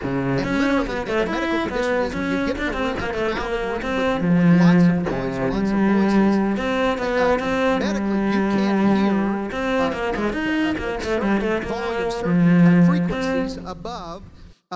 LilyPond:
\new Staff \with { instrumentName = "cello" } { \time 4/4 \tempo 4 = 142 cis4 cis'4 b8 a8 e'4 | b4 cis'4 d'8 c'8 ais8 a8 | ais4 c'4 f2 | c4 g2~ g8 c'8~ |
c'8 b4 c'4 g4.~ | g2~ g8 c'4 ais8 | gis8 dis'4 ais8 a8 g8 a8 ais8~ | ais4 f2 c'4 | }